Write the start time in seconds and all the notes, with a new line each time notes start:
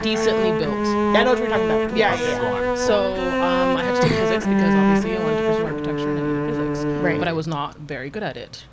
0.00 A3
0.65 G#3
1.27 A3
1.89 B3
3.16 C4
3.79 B3
4.09 A3
4.44 G3
5.02 A3
5.70 D3